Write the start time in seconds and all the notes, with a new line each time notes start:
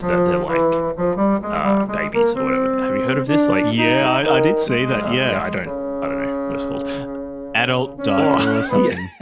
0.01 F3
0.46 E3
0.97 F3
1.16 G3
1.42 G#3
1.62 G3
1.87 G#3
2.13 A#3
2.34 C4
3.26 D4
3.77 D#4
4.22 D#3
4.67 G#3
5.64 C#3
7.96 C#4
8.68 B3